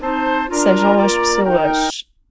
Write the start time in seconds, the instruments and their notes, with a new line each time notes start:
0.00 bassoon C4, clarinet D#4, oboe C5, flute A5
0.47 bassoon D4, clarinet F4, oboe A#4, flute A#5
0.98 bassoon A#3, oboe D5
1.44 clarinet D#4, bassoon D#4, oboe A#4, flute G5